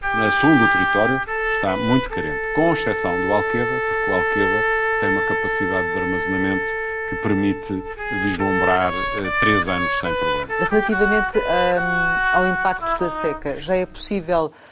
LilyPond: \new Staff \with { instrumentName = "oboe" } { \time 4/4 \tempo 4 = 143 g'2. a'4 | b'4 a'2.~ | a'1~ | a'1~ |
a'2. gis'4 | a'4 cis''4 d''4 cis''4 | b'4 a'8 g'8 fis'4 b'4 | fis'2~ fis'8 e'8 dis'4 | }